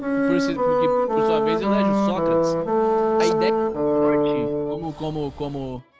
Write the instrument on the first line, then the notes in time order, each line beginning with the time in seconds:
bassoon
0.00 C#4
0.56 B3
1.07 A3
1.61 G3
2.14 E3
2.65 A3
3.73 D3